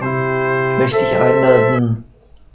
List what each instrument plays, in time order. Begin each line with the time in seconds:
0.00 tuba C3, trombone E4, horn G4, trumpet C5
0.90 tuba A3, trombone A4, horn C5, trumpet E5